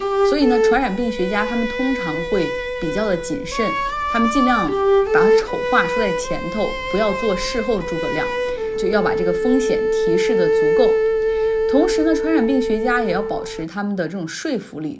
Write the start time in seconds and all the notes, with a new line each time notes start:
0.00 G4
0.41 A4
0.80 B4
3.51 C#5
3.90 D5
4.68 G4
5.06 A4
5.46 B4
6.23 C5
7.80 B4
8.56 A4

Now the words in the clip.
所以呢，传染病学家他们通常会比较的谨慎，他们尽量把丑话说在前头，不要做事后诸葛亮，就要把这个风险提示的足够。同时呢，传染病学家也要保持他们的这种说服力。